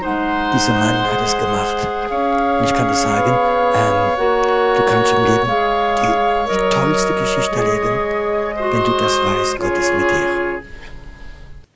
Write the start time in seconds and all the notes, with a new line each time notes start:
0.00 G#3 D#4 C5 F#5
1.04 G#4
2.09 C#4 C#5 F5
3.13 B3
4.16 A#3 F#4 F#5
5.45 G#3 G#4 F5
6.45 F#3 A#4 D#5
7.50 G#3 G#4
8.55 F#4 C5
9.57 C#3 F4 G#4 C#5